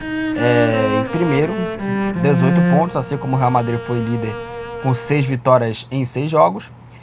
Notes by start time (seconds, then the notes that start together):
0.00 D#4
0.35 D4
0.71 C4
1.06 A#3
1.44 A3
1.79 G3
2.14 F3
2.84 A#3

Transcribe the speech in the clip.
É, em primeiro, 18 pontos, assim como o Real Madrid foi líder com 6 vitórias em 6 jogos.